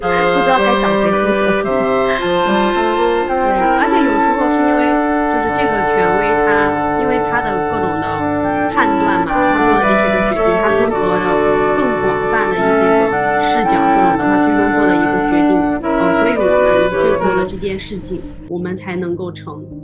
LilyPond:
<<
  \new Staff \with { instrumentName = "flute" } { \time 4/4 \tempo 4 = 110 f''4 d''2 e''4 | a''2 g''4 a''4 | fis''1~ | fis''2.~ fis''8 g''8 |
a''4 g''8 fis''8 e''2 | d''2. e''4 | fis''4 g''4 fis''2~ | fis''4 e''4 d''4 cis''4 | }
  \new Staff \with { instrumentName = "oboe" } { \time 4/4 c''2 b'4 c''4~ | c''2~ c''8 ais'8 a'4~ | a'1~ | a'1~ |
a'4 d''2 cis''4 | a'1~ | a'1~ | a'4 ais'4 b'4. ais'8 | }
  \new Staff \with { instrumentName = "clarinet" } { \time 4/4 gis'4 g'2. | f'2~ f'8 e'4. | d'1~ | d'1 |
e'4 d'4 b'4 a'8 g'8 | fis'2. cis'4 | d'4 e'4 d'2~ | d'4 e'4 fis'4 g'8 fis'8 | }
  \new Staff \with { instrumentName = "bassoon" } { \time 4/4 f4 g2 c4 | f8 g8 a8 ais8 c'4 cis'4 | d'2 d2~ | d2. d'4 |
cis'4 b8 a8 g4 a4 | d2. a4 | d'4 cis'4 d'4 d4 | d'4 cis'4 b4 e8 fis8 | }
>>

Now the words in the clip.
不知道该找谁负责。对，而且有时候是因为。就是这个权威，他因为他的各种的判断嘛，他做的这些个决定，他综合的更广泛的一些个视角，各种的，他最终做的一个决定，嗯，所以我们最后的这件事情，我们才能够成。